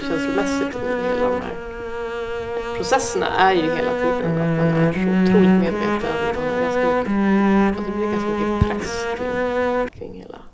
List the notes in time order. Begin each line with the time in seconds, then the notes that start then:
0.00 C#4
0.72 B3
1.42 A#3
3.54 B3
4.23 E3
4.94 F#3
5.69 G#3
6.00 A#3
6.34 B3
7.06 G3
7.73 G#3
8.84 A#3
9.17 B3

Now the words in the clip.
känslomässigt under hela de här eh, processerna är ju hela tiden att man är så otroligt medveten, man har ganska mycket, alltså det blir ganska mycket press kring, kring hela